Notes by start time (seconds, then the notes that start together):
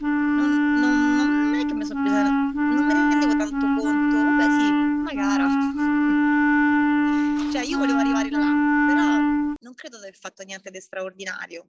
0.00 D4
1.91 C#4
2.53 D4
3.48 C#4
3.80 D4
5.12 C#4
5.73 D4
7.67 C#4
8.29 D4